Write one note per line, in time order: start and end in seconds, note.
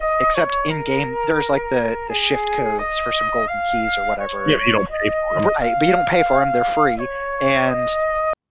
0.00 0.34 D#5
0.34 0.69 C#5
0.69 2.08 A#4
2.08 2.78 G#4
2.78 3.47 D#5
3.47 4.17 F5
4.18 4.88 C#5
4.89 5.58 D#5
5.59 6.98 F5
6.98 7.67 C#5
7.67 8.33 D#5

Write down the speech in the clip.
except in game there's like the the shift codes for some golden keys or whatever yeah but you don't pay for them right but you don't pay for them they're free and.